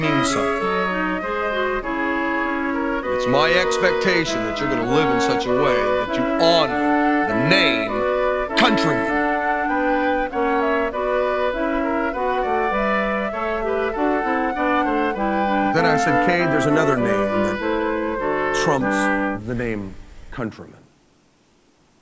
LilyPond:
<<
  \new Staff \with { instrumentName = "flute" } { \time 4/4 \tempo 4 = 99 e''4 dis''2 cis''4~ | cis''4 dis''2 e''4 | fis''4 d''4 e''4 fis''4 | e''4 d''4 e''4 fis''4 |
g''4 fis''8 e''8 d''4 e''4 | fis''4 e''2 fis''4~ | fis''4 g''4 f''4 e''4 | d''4 c''2 b'4 | }
  \new Staff \with { instrumentName = "oboe" } { \time 4/4 dis''8 cis''4. c''4 gis'4~ | gis'8 ais'8 b'2. | cis''4 b'4. a'4.~ | a'4 b'4 a'2 |
b'4 cis''4 b'4. ais'8 | b'8 d''4. cis''8 b'8 a'4 | d''8 c''8 b'4 a'4 g'8 a'8 | b'2 a'4 g'4 | }
  \new Staff \with { instrumentName = "clarinet" } { \time 4/4 e'8 gis'8 a'8 dis'8 gis'8 fis'8 e'4~ | e'4 fis'2 e'8 dis'8 | cis'4 fis'4 e'4 d'4 | e'4 fis'4 e'4 d'4~ |
d'4 cis'4 fis'4 e'4 | fis'4 b'4 a'8 g'8 fis'8 e'8 | d'4 e'8 d'8 c'8 d'8 e'8 fis'8 | g'8 f'8 e'4 fis'4 d'4 | }
  \new Staff \with { instrumentName = "bassoon" } { \time 4/4 cis'4 fis4 gis4 cis4 | cis'4 b4 ais4 gis4 | ais4 b4 cis'4 d'4 | cis'4 b4 cis'4 d'4 |
b4 ais4 b4 cis'4 | b8 a8 g4 a4 d'8 c'8 | b8 a8 g4 a8 b8 c'4 | g4 a4 d4 g4 | }
>>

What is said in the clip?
means something. And it's my expectation that you're going to live in such a way that you honor the name countryman. But then I said, Cade, there's another name that trumps the name countryman.